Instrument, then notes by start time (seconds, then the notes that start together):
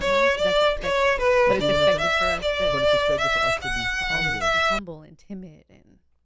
violin
0.01 C#5
0.37 D5
0.82 C#5
1.18 B4
1.60 D5
1.98 E5
2.42 D5
3.18 E5
3.61 F#5
4.40 E5